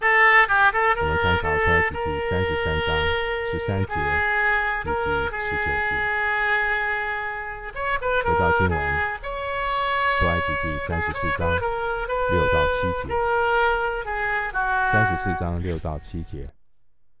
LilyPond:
\new Staff \with { instrumentName = "oboe" } { \time 4/4 \tempo 4 = 124 a'4 g'8 a'8 ais'4 a'4 | ais'1 | gis'2 ais'4 gis'4~ | gis'1 |
cis''8 b'8 ais'4 gis'4 cis''4~ | cis''2~ cis''8 gis'8 cis''8 b'8 | ais'4 b'2 ais'4~ | ais'4 gis'4 fis'2 | }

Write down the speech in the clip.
我们参考出埃及记三十三章十三节以及十九节。回到经文，出埃及记三十四章六到七节。三十四章六到七节，